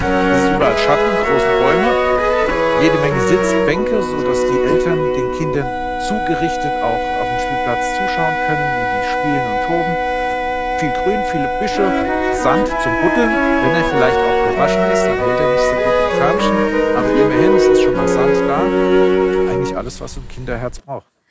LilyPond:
<<
  \new Staff \with { instrumentName = "flute" } { \time 4/4 \tempo 4 = 97 fis''4 e''2 dis''4 | cis''2 b'2~ | b'4 fis''2.~ | fis''1~ |
fis''1~ | fis''8 gis''2 fis''4 e''8~ | e''8 dis''4. cis''4 b'4~ | b'2 ais'2 | }
  \new Staff \with { instrumentName = "viola" } { \time 4/4 ais'4 b'4 cis''4. b'8~ | b'4 ais'4 fis'2~ | fis'4 b'2.~ | b'1~ |
b'1~ | b'4. cis''2 ais'8~ | ais'8 b'2 ais'4 gis'8 | fis'4 gis'4 fis'2 | }
  \new Staff \with { instrumentName = "cello" } { \time 4/4 cis'4 gis'4 fis'4. gis'16 a'16 | gis'4 fis'8 e'8 dis'2~ | dis'1~ | dis'1~ |
dis'2. e'8 fis'8 | dis'8 e'2 fis'4.~ | fis'4. gis'4 dis'4.~ | dis'4 cis'2. | }
  \new Staff \with { instrumentName = "bassoon" } { \time 4/4 fis4 gis4 ais4 b4 | e4 fis4 b,2~ | b,4 b2.~ | b1~ |
b2. cis'8 dis'8 | b8 e'8 dis'8 cis'8 b8 ais4 fis8~ | fis8 b4. f8 g8 gis4 | dis4 f4 fis2 | }
>>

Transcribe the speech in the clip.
Es ist überall Schatten, große Bäume, jede Menge Sitzbänke, sodass die Eltern den Kindern zugerichtet auch auf dem Spielplatz zuschauen können, wie die spielen und toben. Viel Grün, viele Büsche, Sand zum Butteln. Wenn er vielleicht auch gewaschen ist, dann hält er nicht so gut im Förmchen. Aber mhm. immerhin, es ist schon mal Sand da. Eigentlich alles, was ein Kinderherz braucht.